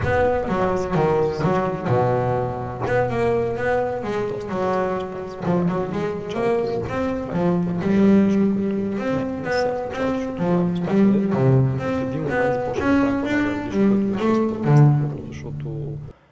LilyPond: \new Staff \with { instrumentName = "double bass" } { \time 4/4 \tempo 4 = 127 b4 fis4 dis4 fis4 | b,2 b8 ais4 b8~ | b8 gis4 fis2 f8 | fis8 gis4 ais4 c'4 f8~ |
f8 g2~ g8 c'4 | b4 c'4 f4 g4 | c4 c'4 b4 cis'4 | d'4 g4 a4 d4 | }